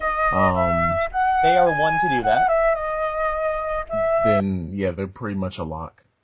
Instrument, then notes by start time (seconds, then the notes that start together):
flute
0.00 D#5
0.54 E5
1.11 F#5
1.65 G#5
2.22 F#5
2.48 E5
2.74 D#5
3.89 E5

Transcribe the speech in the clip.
Um, they are one to do that. Then yeah, they're pretty much a lock.